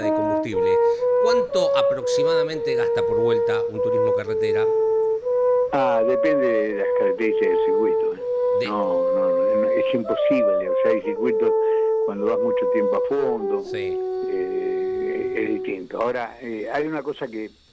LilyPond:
\new Staff \with { instrumentName = "horn" } { \time 4/4 \tempo 4 = 121 dis'4 ais'4 b'4 cis''4 | b'4 ais'2~ ais'8 b'8~ | b'8 a'2 b'4 cis''8~ | cis''4. b'4 a'4.~ |
a'8 b'4 c''2~ c''8~ | c''16 e''16 d''4 c''8. ais'16 a'4.~ | a'8 b'2 a'8 g'8 fis'8~ | fis'1 | }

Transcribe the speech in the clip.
de combustible. ¿Cuánto aproximadamente gasta por vuelta un turismo carretera? Ah, depende de las características del circuito. ¿eh? De- No, no, no, es imposible. O sea, hay circuitos cuando vas mucho tiempo a fondo. Sí. eh, es distinto. Ahora, eh, hay una cosa que